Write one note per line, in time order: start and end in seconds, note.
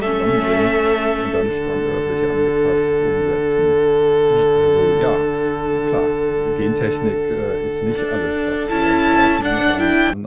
0.00 1.45 A3
0.00 1.47 C#4
0.00 10.13 A4
0.00 1.45 E5
1.45 7.95 D3
1.45 8.69 D4
1.45 8.67 F#5
7.95 8.67 D4
8.68 9.41 C#4
8.68 9.41 E4
8.68 9.41 A5
9.41 10.13 D4
9.41 9.77 D4
9.41 9.79 F#5
9.77 10.13 E4
9.77 10.14 G5